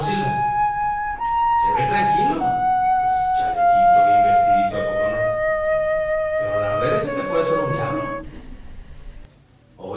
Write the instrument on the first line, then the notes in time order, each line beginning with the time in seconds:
flute
0.00 G#5
1.18 A#5
1.75 G#5
2.37 F#5
3.52 F5
4.70 D#5
7.05 C#5